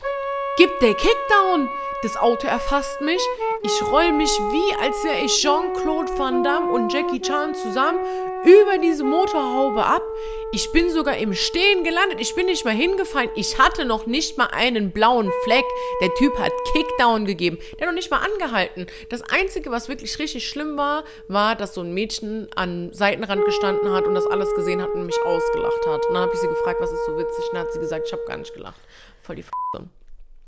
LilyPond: \new Staff \with { instrumentName = "saxophone" } { \time 4/4 \tempo 4 = 67 cis''2.~ cis''8 b'16 a'16 | gis'2 fis'4 f'4 | fis'2 gis'4 a'4~ | a'1~ |
a'4 b'2 a'4~ | a'1~ | a'2 gis'2 | ais'1 | }